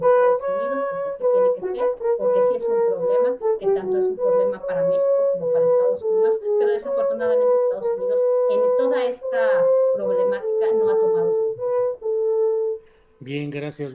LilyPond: \new Staff \with { instrumentName = "horn" } { \time 4/4 \tempo 4 = 150 b'4 cis''2 b'4 | fis'8 b'8 ais'8 b'4 ais'4 b'8~ | b'8 a'8 g'8 fis'4 b'4 cis''8~ | cis''4. b'4. a'4 |
gis'4 cis''4 b'4. ais'8 | b'2. c''4~ | c''4 b'4 a'2~ | a'4 b'4 a'2 | }